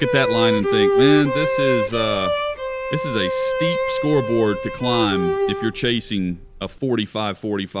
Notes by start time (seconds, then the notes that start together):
0.00 B4
0.62 G4
1.25 C5
1.92 D5
2.56 C5
4.79 B4
5.09 G4